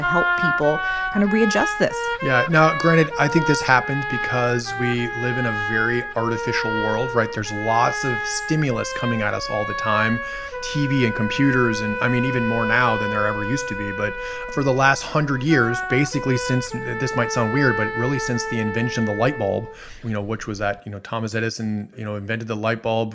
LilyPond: \new Staff \with { instrumentName = "oboe" } { \time 4/4 \tempo 4 = 97 f'4 fis'4 gis'4 ais'8 c''8 | cis''4 ais'4 gis'4. g'8 | gis'2 ais'2 | gis'2 c''4 cis''4~ |
cis''4 b'2.~ | b'1~ | b'4 fis'4 b'4 a'4~ | a'1 | }